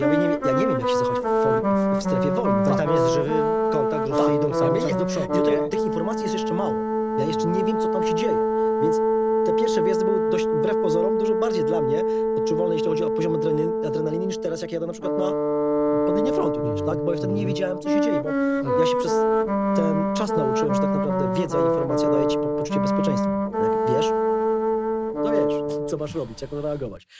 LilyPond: \new Staff \with { instrumentName = "bassoon" } { \time 4/4 \tempo 4 = 74 d'8 c'8 b8 a8 g8 fis8 g8 e8 | a4 d8 e8 fis8 d8 a4~ | a1~ | a1~ |
a2~ a8 d4.~ | d2 d'8 cis'8 b8 a8 | g4 a8 g8 fis8 e8 d4 | g4 a2 d4 | }